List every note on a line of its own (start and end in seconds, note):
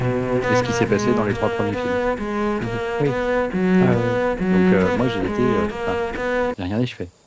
0.00 0.42 B2
0.43 0.64 B3
0.64 0.86 A#3
0.86 1.30 G#3
1.31 1.73 A#3
1.73 2.17 B3
2.18 2.62 G#3
2.63 3.06 A#3
3.06 3.49 B3
3.53 3.93 F#3
3.93 4.37 B3
4.39 4.81 F#3
4.81 4.99 B3
4.99 5.21 A#3
5.26 5.70 G#3
5.70 6.14 A#3
6.16 6.54 B3